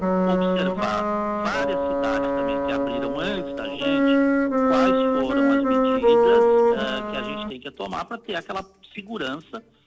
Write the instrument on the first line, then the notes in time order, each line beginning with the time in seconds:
bassoon
0.00 F#3
0.76 G#3
1.51 C#3
3.78 C#4
4.49 C4
5.28 C#4
5.62 C4
6.01 A#3
6.75 G#3